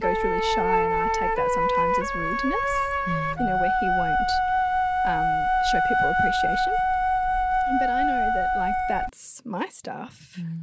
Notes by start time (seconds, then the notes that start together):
0.01 A4
1.35 B4
2.00 C#5
3.36 F#5